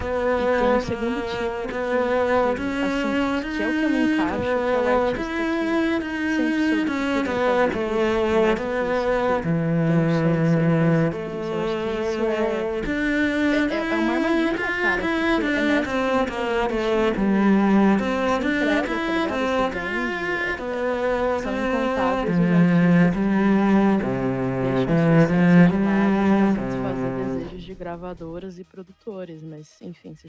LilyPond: \new Staff \with { instrumentName = "cello" } { \time 4/4 \tempo 4 = 70 b4 ais4 b4 cis'4 | dis'4 b4 e'4 dis'4 | cis'8 b8 a4 b4 e4~ | e4 a2 d'4 |
e'4 f'8 e'8 d'8 c'8 ais8 a8 | g4 c'8 d'8 e'8 c'8 f'4 | b4 c'4 f4 g4 | c4 e8 f8 g4 c4 | }